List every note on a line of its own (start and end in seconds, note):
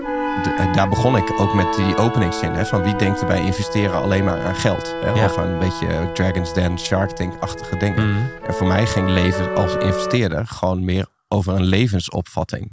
0.00 0.92 B3
0.00 0.90 D4
0.00 0.88 B4
0.00 0.88 G#5
0.88 2.68 A3
0.88 2.67 E4
0.88 2.67 C#5
0.88 1.77 A5
1.79 3.54 F#5
2.67 3.57 B3
2.67 3.56 D#4
2.67 7.52 B4
3.54 8.41 E3
3.54 9.29 E4
3.54 8.39 G#5
7.52 8.40 G#4
8.40 8.84 A3
8.40 10.17 A4
8.40 9.29 C#5
8.84 9.28 G#3
9.28 10.17 F#3
9.28 10.17 F#4
9.28 10.17 D5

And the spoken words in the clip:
de- eh, daar begon ik ook met die openingszin. Hè, van wie denkt er bij investeren alleen maar aan geld? Hè, Ja. Of aan een beetje Dragon's Den, Shark Tank-achtige dingen. hmm, En voor mij ging leven als investeerder gewoon meer over een levensopvatting.